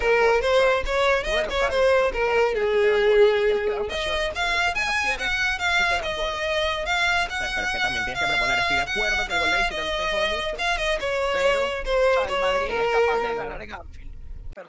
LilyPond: \new Staff \with { instrumentName = "violin" } { \time 4/4 \tempo 4 = 142 ais'4 c''4 cis''4 dis''8 cis''8 | c''4 ais'4 gis'2~ | gis'4~ gis'16 dis''4 f''4 gis''8.~ | gis''16 fis''4 f''4 dis''4.~ dis''16~ |
dis''16 f''4 fis''2 f''8.~ | f''4 fis''4 f''4 dis''4~ | dis''4 f''8 dis''8 cis''2 | c''4 cis''4 ais'2 | }